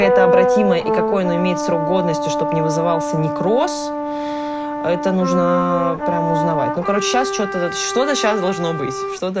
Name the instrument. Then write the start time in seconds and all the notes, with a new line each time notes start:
trombone
0.00 B3
0.82 A3
1.20 D4
5.18 C4
5.98 D4
6.83 G4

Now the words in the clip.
это обратимо и какой оно имеет срок годности, чтобы не вызывался некроз, вопрос. Это нужно прям узнавать. Ну, короче, сейчас что-то что сейчас должно быть. Что-то